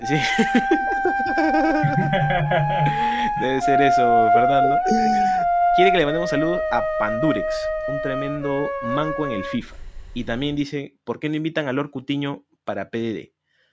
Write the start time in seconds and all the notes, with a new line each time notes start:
0.00 G5
2.41 G#5
3.59 F5
4.79 F#5
5.38 F5
6.01 D#5
8.39 C#5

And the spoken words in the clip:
Sí. Debe ser eso, Fernando. Quiere que le mandemos saludos a Pandurex, un tremendo manco en el FIFA. Y también dice, ¿por qué no invitan a Lord Cutiño para PDD?